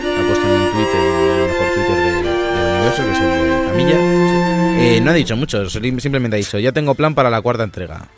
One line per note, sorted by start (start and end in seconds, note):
0.00 0.75 D4
0.00 0.74 F4
0.00 0.74 D5
0.00 1.47 A#5
0.74 1.49 E4
0.74 1.48 G4
0.74 2.22 C5
1.47 2.97 F4
1.47 2.23 F4
1.47 2.21 A5
2.23 2.97 A#3
2.23 2.97 D5
2.23 3.72 G5
2.97 3.71 C4
2.97 3.72 E4
2.97 5.19 C5
3.72 5.20 F3
3.72 4.45 F4
3.72 5.21 A5
4.45 5.19 E4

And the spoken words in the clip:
Lo ha puesto en un tuit en el mejor Twitter de- del universo, que es el de Camilla. Sí. Eh, no ha dicho mucho, simplemente ha dicho, ya tengo plan para la cuarta entrega.